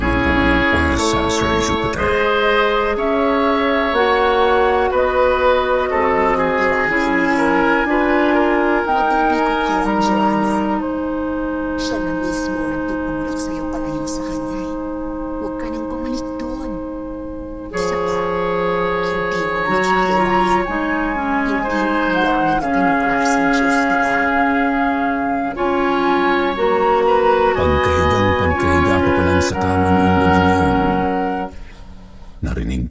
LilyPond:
<<
  \new Staff \with { instrumentName = "flute" } { \time 4/4 \tempo 4 = 61 cis''2 dis''4 e''4 | fis''4 dis''2 gis''4~ | gis''4 g''8 gis''8 ais''4 gis''4~ | gis''1~ |
gis''1 | ais''4 gis''4. fis''8 f''4~ | f''2 gis''4 ais''4 | gis''2 fis''2 | }
  \new Staff \with { instrumentName = "oboe" } { \time 4/4 gis'4 cis''4 c''4 cis''4~ | cis''4 b'4 a'8 gis'4 ais'8 | b'8 ais'2~ ais'8 c''4~ | c''1~ |
c''2 cis''2~ | cis''2 c''4 gis'4~ | gis'2 cis''4. b'8 | dis''4 cis''8 b'8 ais'2 | }
  \new Staff \with { instrumentName = "clarinet" } { \time 4/4 e'2 gis'2 | fis'2. e'4 | f'4 dis'2.~ | dis'1~ |
dis'2 gis'2 | fis'8 f'8 dis'8 cis'8 dis'4 cis'4~ | cis'2 f'4 fis'4~ | fis'4 f'4 cis'2 | }
  \new Staff \with { instrumentName = "bassoon" } { \time 4/4 cis'4 a4 gis4 cis'4 | ais4 b4 c'4 cis'4 | d'4 dis'4 g4 gis4~ | gis1~ |
gis2 f2 | fis4 gis2 cis4~ | cis2 cis'4 ais4 | b4 cis'4 fis2 | }
>>